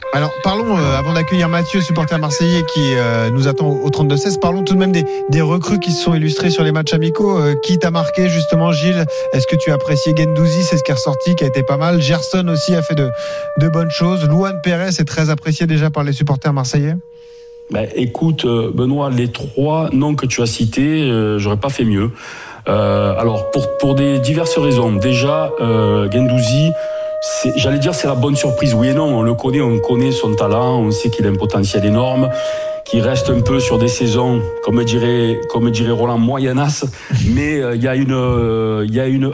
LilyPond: \new Staff \with { instrumentName = "horn" } { \time 4/4 \tempo 4 = 53 c''2 b'4 g'4~ | g'4 f'8 g'8 a'4 d''4 | c''2. d''4~ | d''4 ais'2.~ |
ais'1 | cis''4. b'8 cis''8 ais'8 dis''4~ | dis''4 d''4 ais'2 | dis''4 cis''8 b'8 ais'2 | }